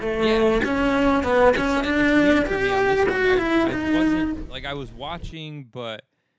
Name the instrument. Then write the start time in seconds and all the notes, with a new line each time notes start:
cello
0.00 A3
0.64 C#4
1.23 B3
1.56 C#4
1.84 D4
2.45 G4
3.09 F#4
3.37 E4
3.71 D#4